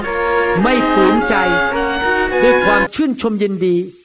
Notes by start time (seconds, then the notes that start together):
0.00 A#3 F4 A#4 C#5
0.58 C4 D#4 G#4 D#5
1.16 C#4 F5
1.71 A#3 A#4 F#5
2.03 D#4 F#4
2.30 B3 B4 G#5
2.61 C#4 F4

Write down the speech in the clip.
ไม่ฝืนใจด้วยความชื่นชมยินดี